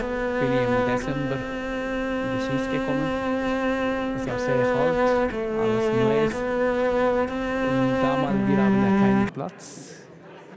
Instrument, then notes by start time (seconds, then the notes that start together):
cello
0.00 B3
1.01 C4
4.29 B3
5.31 A3
6.31 B3
7.28 C4
8.28 G3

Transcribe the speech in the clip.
Bin ich im Dezember in die Schweiz gekommen. Es war sehr kalt, alles Neues. Und damals, wir haben ja keinen Platz.